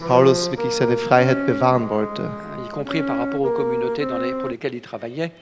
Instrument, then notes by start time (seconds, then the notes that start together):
bassoon
0.00 F3
0.56 A#3
1.12 C#4
1.70 G#3
2.84 C#4
3.42 A#3
3.98 C4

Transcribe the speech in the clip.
Paulus wirklich seine Freiheit bewahren wollte. y compris par rapport aux communautés dans les- pour lesquelles il travaillait.